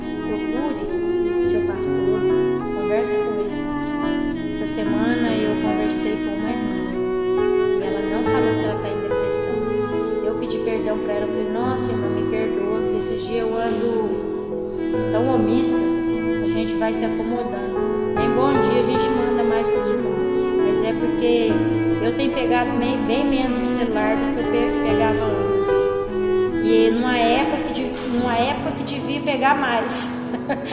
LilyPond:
\new Staff \with { instrumentName = "viola" } { \time 4/4 \tempo 4 = 69 dis'4 f'4 fis'4 gis'4 | d'4 dis'2. | fis'4 dis'4 gis'2 | fis'1~ |
fis'4 e'2. | fis'2 gis'4 fis'4 | e'2 cis'4 b8 cis'8 | d'4 g'4 fis'8 e'8 dis'4 | }